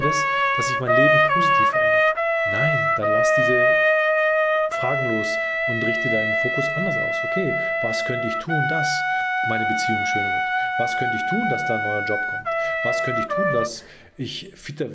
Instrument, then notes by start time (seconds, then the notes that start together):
trumpet
0.00 C#5
0.86 D#5
1.28 C#5
1.72 D#5
2.16 E5
3.01 D#5
4.70 E5
8.48 F#5
12.44 E5
13.28 D5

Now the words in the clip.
das, dass sich mein Leben positiv verändert? Nein, dann lass diese Fragen los und richte deinen Fokus anders aus. Okay, was könnte ich tun, dass meine Beziehung schöner wird? Was könnte ich tun, dass da ein neuer Job kommt? Was könnte ich tun, dass ich fitter